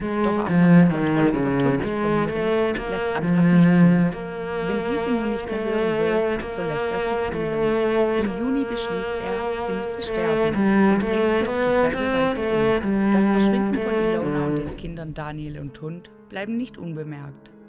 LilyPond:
\new Staff \with { instrumentName = "cello" } { \time 4/4 \tempo 4 = 131 gis4 f4 dis4 cis4 | gis4 a4 ais4 f4~ | f4 ais2. | a2 ais2 |
a2 ais2~ | ais2 a4 g4 | a4 b4 c'4 a4 | g2 a4 d4 | }